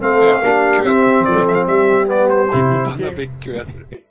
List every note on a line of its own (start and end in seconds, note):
0.00 0.41 A3
0.00 0.42 C4
0.00 0.42 A4
0.00 0.85 F5
0.41 0.83 A#3
0.41 0.85 D4
0.41 1.26 G4
0.83 1.25 C4
0.83 2.06 C4
0.83 1.24 E5
1.24 1.66 F3
1.24 1.66 A4
1.24 1.45 D5
1.47 1.53 E5
1.53 1.64 F5
1.66 2.49 G3
1.66 2.91 G4
1.66 2.09 E5
2.06 2.47 B3
2.06 2.29 D5
2.29 2.91 C5
2.51 2.95 C3
2.51 2.93 E4